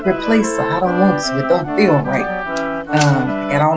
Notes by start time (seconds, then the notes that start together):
0.00 G#3 E4 B4 E5
0.22 D5
0.41 A3 A4 C5
0.82 B3 D4 G4 D5
1.22 C4 E5
1.63 A3 D4 A4 F#5
2.03 G3 B3 G4 D5
2.27 F#3
2.44 E3 C#4 E5
2.85 D3 D4 F#4 F#5
3.24 G3 B4 E5